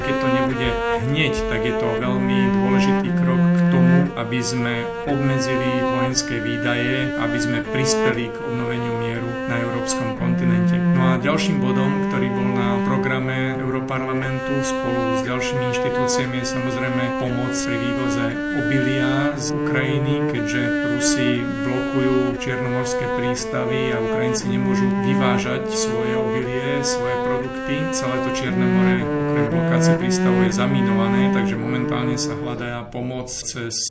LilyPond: \new Staff \with { instrumentName = "cello" } { \time 4/4 \tempo 4 = 59 c'8 ais8 a4 g4 f4 | ais4 c'4 d'4. a8 | ais4 c'4 f4 g4~ | g4 c4 c'4 b4 |
c'4 cis'4 d'4 d4 | d'4 cis'4 b4 a4 | g4 a4 b4 c'4 | fis8 d8 e8 fis8 g4 d4 | }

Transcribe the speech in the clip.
keď to nebude hneď, tak je to veľmi dôležitý krok k tomu, aby sme obmedzili vojenské výdaje, aby sme prispeli k obnoveniu mieru na európskom kontinente. No a ďalším bodom, ktorý bol na programe Europarlamentu spolu s ďalšími inštitúciami je samozrejme pomoc pri vývoze obilia z Ukrajiny, keďže Rusi blokujú čiernomorské prístavy a Ukrajinci nemôžu vyvážať svoje obilie, svoje produkty. Celé to Čierne more okrem blokácie prístavov je zaminované, takže momentálne sa hľadá pomoc cez